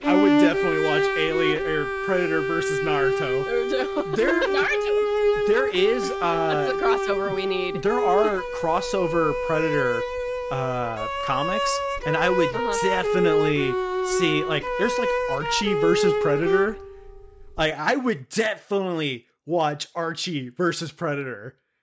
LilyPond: \new Staff \with { instrumentName = "violin" } { \time 4/4 \tempo 4 = 115 d'4 g'4. fis'8 g'4~ | g'1 | f'8 g'8 gis'2 g'4~ | g'2. gis'4 |
b'1~ | b'4 cis''2 b'4 | ais'4 gis'4 fis'2 | b'4. ais'8 gis'4. g'8 | }